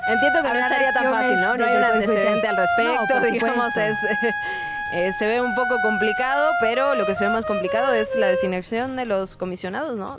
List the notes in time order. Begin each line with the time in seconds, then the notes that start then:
0.00 F#5
0.46 G#5
1.14 F#5
1.57 F5
2.04 D#5
2.46 F5
2.91 G5
3.38 G#5
5.39 F#5
6.28 F5
6.72 D#5
7.15 F5
7.41 D#5
7.63 C#5
8.07 C5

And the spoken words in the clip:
Entiendo que no estaría tan fácil, ¿no? No hay un antecedente al respecto, No, digamos, es, supuesto. eh, se ve un poco complicado, pero lo que se ve más complicado es la designación de los comisionados, ¿no?